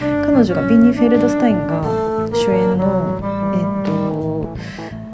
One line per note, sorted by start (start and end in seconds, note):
0.00 0.46 D4
0.48 0.94 C#4
0.95 1.82 D4
1.82 2.28 A3
2.31 2.76 A#3
2.76 3.20 F#3
3.20 4.12 G3